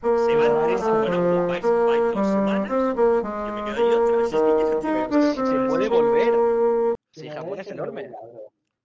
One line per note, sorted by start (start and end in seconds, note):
0.02 0.80 A#3
0.80 1.06 A3
1.06 1.59 F3
1.62 2.14 A#3
2.14 2.67 G3
2.68 2.94 C4
2.95 3.22 A#3
3.22 3.75 G#3
3.75 4.29 A#3
4.31 4.82 D#3
4.82 5.08 D#4
5.09 5.35 D4
5.35 5.89 C4
5.89 6.95 A#3